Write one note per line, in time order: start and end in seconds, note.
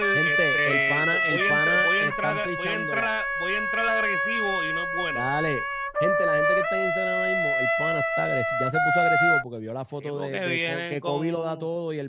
0.00 0.69 D5
0.69 1.39 E5
1.40 2.09 D5
2.10 5.93 C#5
5.95 6.63 D5
6.63 8.73 E5
8.73 9.43 F5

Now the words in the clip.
Gente, este, el pana, el pana voy, a entrar, voy, a entrar, voy a entrar agresivo y no es bueno. Dale, Gente, la gente que está en Instagram ahora mismo, el pana está agresivo, ya se puso agresivo porque vio la foto de, que, Kobe lo da todo y el